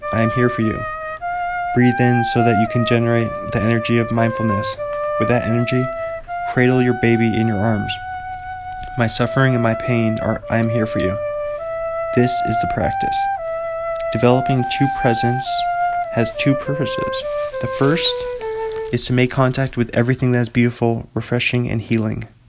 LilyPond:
\new Staff \with { instrumentName = "flute" } { \time 4/4 \tempo 4 = 101 d''4 dis''4 f''4 g''4 | f''8 dis''8 d''2 c''4 | d''4 e''4. f''8 fis''4~ | fis''2.~ fis''8 e''8~ |
e''4. d''2 e''8~ | e''8 f''4 g''4 e''4. | f''8 g''4. f''4 e''8 d''8 | c''4 d''8 c''8 b'4 a'4 | }